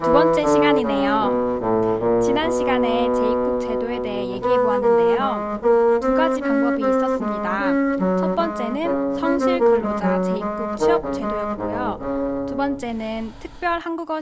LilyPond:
\new Staff \with { instrumentName = "bassoon" } { \time 4/4 \tempo 4 = 150 e4 d4 cis4 b,4 | a,4 ais,4 b,2~ | b,2. b4 | ais4 gis4 ais4 c'4 |
cis'4 c'4 gis4 cis'4 | fis4 gis4 cis4 cis'8 c'8 | ais8 gis8 fis4 gis4 dis8 cis8 | gis4 gis,4 cis2 | }